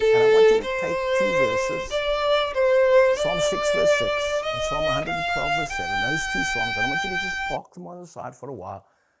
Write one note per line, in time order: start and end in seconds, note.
0.00 0.61 A4
0.62 1.88 C5
1.90 2.53 D5
2.53 3.16 C5
3.16 4.42 D5
4.42 5.05 D#5
5.06 5.69 F5
5.69 7.57 G5